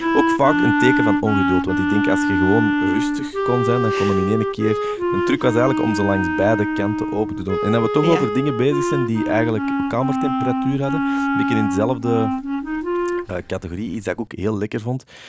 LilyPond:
\new Staff \with { instrumentName = "clarinet" } { \time 4/4 \tempo 4 = 145 e'4 d'2 cis'4 | d'1 | g'2. gis'4 | f'4 dis'2.~ |
dis'2 gis'2~ | gis'4 f'4 dis'4 cis'4 | c'2 cis'2~ | cis'4 c'4 cis'8 dis'8 f'4 | }